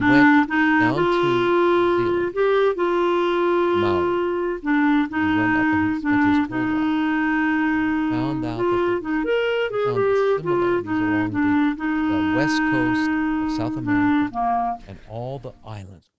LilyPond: \new Staff \with { instrumentName = "clarinet" } { \time 4/4 \tempo 4 = 130 d'4 dis'4 f'2~ | f'4 g'4 f'2~ | f'2 d'4 dis'4~ | dis'4 d'4 dis'2~ |
dis'2~ dis'8 f'4 dis'8 | ais'4 gis'8 g'4 f'4 dis'8~ | dis'8 d'4 dis'2~ dis'8~ | dis'2 d'4 ais4 | }